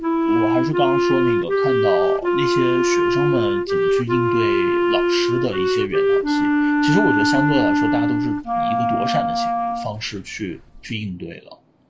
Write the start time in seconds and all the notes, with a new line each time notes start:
0.00 E4
0.71 F4
1.47 G4
2.22 F4
3.66 G4
4.07 F4
5.49 F#4
5.91 G4
6.22 D4
8.44 A#3